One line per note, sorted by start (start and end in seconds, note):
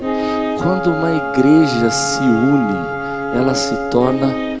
0.00 0.57 C4
0.00 0.59 D#4
0.00 4.57 G#4
0.00 0.58 D#5
0.58 1.71 C#4
0.58 4.00 C#4
0.58 4.00 F5
1.71 3.42 C#3
3.46 4.03 C#4
4.00 4.59 C4
4.00 4.57 D#4
4.00 4.57 D#5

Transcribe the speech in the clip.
Quando uma igreja se une, ela se torna